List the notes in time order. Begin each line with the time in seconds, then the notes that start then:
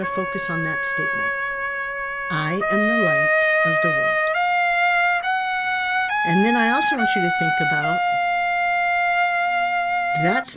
0.02 C#5
2.60 D#5
4.34 F5
5.22 F#5
6.09 G#5
6.98 F#5
7.81 F5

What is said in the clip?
to focus on that statement I am the light of the world. And then I also want you to think about that's